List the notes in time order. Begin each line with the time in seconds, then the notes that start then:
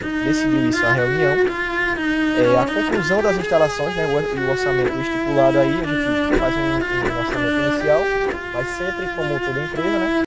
0.02 D#4
0.73 F4
0.97 F#4
1.48 F4
1.96 D#4
2.45 C#4
2.68 D#4
2.96 F4
3.19 G4
3.40 G#4
4.37 F#4
4.88 E4
5.84 D4
6.38 E4
6.81 F4
7.08 E4
7.34 D4
7.80 G4
8.32 F4
9.76 E4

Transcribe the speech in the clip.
decidiu isso na reunião. É, a conclusão das instalações né, e o orçamento estipulado aí, a gente faz um, um orçamento inicial, mas sempre como toda empresa, né,